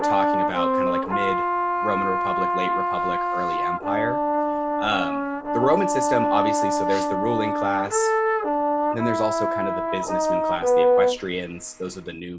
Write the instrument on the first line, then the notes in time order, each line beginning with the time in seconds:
trombone
0.00 D4
0.52 C4
1.10 F4
3.82 D4
4.89 C#4
5.44 D4
7.90 A4
8.43 D4
8.97 E4
10.08 D#4
10.60 B3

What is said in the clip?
talking about kind of like mid Roman Republic, late Republic, early Empire. Um, the Roman system, obviously, so there's the ruling class. Then there's also kind of the businessman class, the equestrians. Those are the new